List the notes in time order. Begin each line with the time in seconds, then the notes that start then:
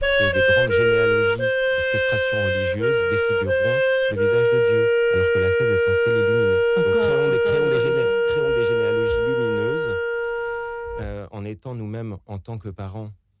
0.01 C#5
0.33 C5
0.69 A#4
1.38 C5
2.79 A#4
3.45 C5
4.15 A#4